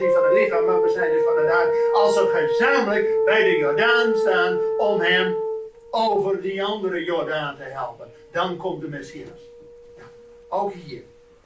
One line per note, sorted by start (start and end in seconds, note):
0.00 0.48 C5
0.50 0.97 A4
0.97 2.87 A#4
2.90 5.73 A4
5.73 11.44 A#4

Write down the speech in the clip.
niet van het lichaam, maar besnijdenis van het hart, als ze gezamenlijk bij de Jordaan staan om hem over die andere Jordaan te helpen. Dan komt de Messias. Ja, ook hier.